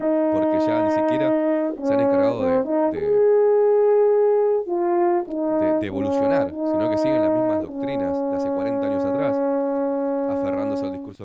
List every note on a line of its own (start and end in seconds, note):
0.00 1.76 D#4
1.76 2.35 C#4
2.37 2.64 C4
2.64 2.94 D#4
2.95 4.66 G#4
4.66 5.25 F4
5.27 5.86 D#4
5.90 6.49 C#4
6.49 7.66 D#4
7.67 11.15 C#4